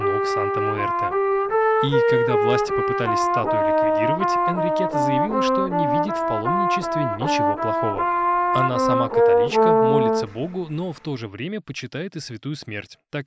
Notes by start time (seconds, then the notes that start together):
0.00 G4
0.76 F4
1.11 G4
1.49 A4
1.91 A#4
2.29 G#4
2.67 G4
3.05 F4
3.45 D#4
4.19 F4
4.55 D#4
4.91 D4
5.31 C4
5.69 D4
6.07 E4
6.44 F4
6.81 E4
7.24 D4
7.57 E4
7.97 F4
8.71 C4
9.11 A#3
9.50 A3